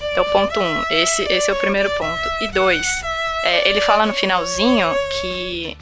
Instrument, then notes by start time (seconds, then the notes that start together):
violin
0.00 D5
0.50 E5
1.25 D5
1.50 C#5
1.77 D5
2.01 E5
2.52 F#5
3.02 E5
3.52 D5
4.02 C#5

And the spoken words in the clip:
Então, ponto um, esse, esse é o primeiro ponto. E dois, É, ele fala no finalzinho que